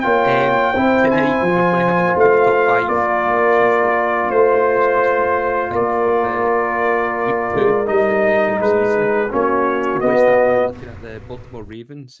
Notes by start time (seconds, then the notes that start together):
0.00 A#3 F4 C#5 G5
0.71 C4 E4 C5
1.10 G#5
1.41 F3
1.48 F4
2.16 A3 F5
2.88 A#3 A#4 D5
4.29 A3 C5
5.72 A#3 A#4 D5
7.54 G#3
7.85 G3 D#4 D#5
8.60 G#3 G#4 B4
9.29 A#3 C#4 F#4 C#5
10.00 B3 D#5